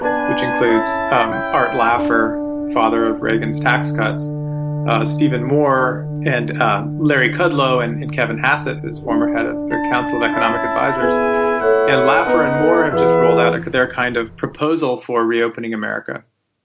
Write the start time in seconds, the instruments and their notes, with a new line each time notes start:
0.00 tuba B3, trombone D4, horn B4, trumpet G#5
0.62 tuba C#4, trombone E4, horn A4, trumpet A5
1.30 trumpet G5
1.92 trombone D4, tuba D4, trumpet F#5
3.21 tuba D3
9.06 tuba D4
9.70 trumpet A5
10.31 tuba C#4, trombone E4
10.98 tuba B3, horn G#4, trumpet G#5
11.60 tuba A3, horn C#5, trumpet F#5
12.26 tuba B3, trombone D#4, horn B4
12.57 horn A4
12.90 tuba E3, trombone B3, horn G#4, trumpet E5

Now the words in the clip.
which includes um, Art Laffer, father of Reagan's tax cuts, uh, Stephen Moore and um, Larry Kudlow and, and, Kevin Hassett, who's former head of the Council of Economic Advisors. And Laffer and Moore have just rolled out their kind of proposal for reopening America.